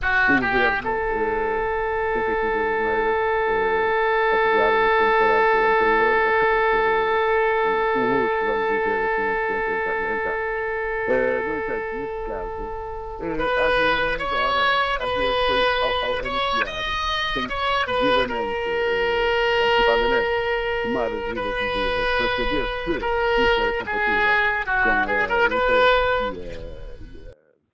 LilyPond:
\new Staff \with { instrumentName = "oboe" } { \time 4/4 \tempo 4 = 73 fis'8 g'8 a'2.~ | a'1~ | a'1~ | a'1~ |
a'16 b'4 cis''4 b'4. cis''16~ | cis''16 dis''4 cis''8 b'8 ais'4.~ ais'16~ | ais'2 b'2 | ais'4 gis'4 fis'8 gis'16 ais'16 b'4 | }